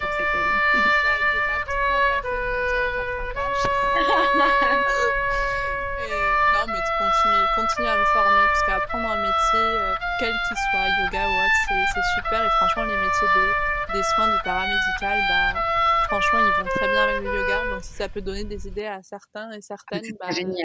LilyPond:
\new Staff \with { instrumentName = "oboe" } { \time 4/4 \tempo 4 = 108 d''2. cis''4 | b'2 cis''2~ | cis''2. d''4 | e''2 d''2 |
e''2 f''4 g''4 | a''4 g''8 f''8 e''4 d''4~ | d''4 e''4 fis''4 g''4 | e''4 d''4 c''4 b'4 | }